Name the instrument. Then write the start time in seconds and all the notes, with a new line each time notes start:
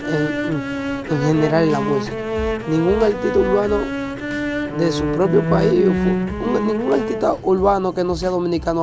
cello
0.00 D4
0.52 C#4
1.07 B3
1.32 A3
1.53 G#3
2.09 A3
2.60 A#3
3.11 B3
3.65 C#4
4.19 D4
4.69 D3
5.23 E3
5.75 F#3
6.29 G#3
6.80 A3